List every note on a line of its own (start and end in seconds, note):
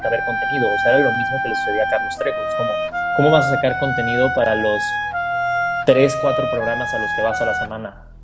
0.00 2.17 G5
2.17 2.90 D#5
2.91 3.64 F5
3.66 4.39 F#5
4.39 5.12 G#5
5.12 5.85 F5
5.86 6.59 D#5
6.59 7.29 G#5
7.29 7.66 F#5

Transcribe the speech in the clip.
que haber contenido. O sea, era lo mismo que le sucedía a Carlos Trejo. Es como, ¿cómo vas a sacar contenido para los tres, cuatro programas a los que vas a la semana?